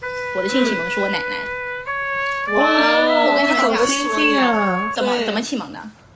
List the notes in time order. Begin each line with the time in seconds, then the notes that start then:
0.02 B4
1.86 C#5
2.46 D5
3.08 E5
3.73 C#5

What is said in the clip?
我的性启蒙是我奶奶，哇，我跟你们讲！怎么怎么启蒙的？